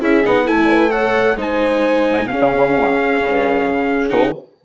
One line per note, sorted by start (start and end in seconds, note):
0.00 0.24 C#4
0.00 0.23 E4
0.00 0.45 G#4
0.00 0.26 E5
0.25 0.48 B3
0.25 0.45 D#4
0.25 0.47 F#5
0.45 1.36 A3
0.45 0.89 E4
0.45 0.67 A4
0.45 0.91 G#5
0.69 0.91 B4
0.89 1.35 A4
0.89 1.36 C#5
0.89 1.36 F#5
1.36 2.27 G#3
1.36 2.28 D#4
1.36 2.28 C5
1.36 2.27 G#5
2.27 4.09 C#4
2.27 3.20 C#4
2.27 4.32 G#4
2.27 4.09 F5
3.20 4.32 C#3
4.09 4.32 D#4
4.09 4.32 F#5